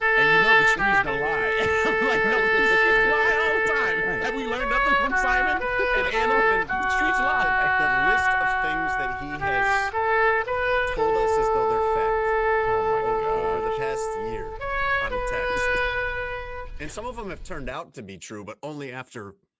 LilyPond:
\new Staff \with { instrumentName = "oboe" } { \time 4/4 \tempo 4 = 115 a'4. g'8 a'2~ | a'1~ | a'8. cis''4 fis'4 b'4 a'16~ | a'8. fis'2.~ fis'16~ |
fis'2 g'4 a'4 | b'4 a'2.~ | a'1 | cis''4 b'2. | }